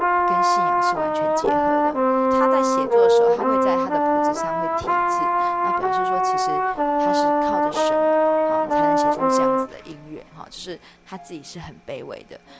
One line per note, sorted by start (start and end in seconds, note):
0.00 0.95 F4
0.95 1.44 D#4
1.46 1.94 D4
1.94 2.88 C4
2.88 3.37 A#3
3.41 3.88 C4
3.88 4.35 D4
4.35 4.83 E4
4.86 5.82 F4
5.82 6.76 F#4
6.76 7.73 D4
7.75 8.68 D#4
8.68 9.17 D4
9.19 9.68 C4